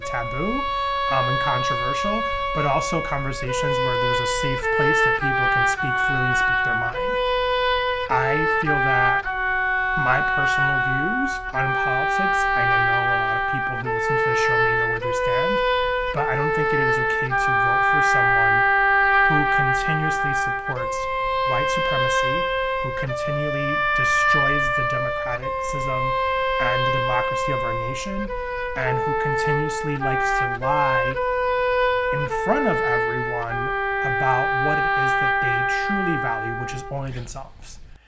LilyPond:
\new Staff \with { instrumentName = "oboe" } { \time 4/4 \tempo 4 = 52 cis''2. b'4 | a'8 g'8 fis'4 b'4 a'8 g'8 | fis'2 g'2 | a'4 b'4 a'4 g'4~ |
g'2 c''2 | d''2 c''2~ | c''8 b'8 a'4 g'8 c''8 b'4 | a'4 g'2. | }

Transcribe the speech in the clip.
taboo um, and controversial, but also conversations where there's a safe place that people can speak freely and speak their mind. I feel that my personal views on politics, and I know a lot of people who listen to the show may know where they stand, but I don't think it is okay to vote for someone who continuously supports white supremacy, who continually destroys the democratic system and the democracy of our nation, and who continuously likes to lie in front of everyone about what it is that they truly value, which is only themselves.